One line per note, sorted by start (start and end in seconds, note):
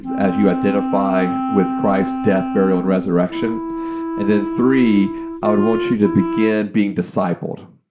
0.00 3.27 C4
3.27 5.40 E4
5.40 5.95 F4
6.00 6.53 E4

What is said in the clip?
as you identify with Christ's death, burial, and resurrection. And then three, I would want you to begin being discipled.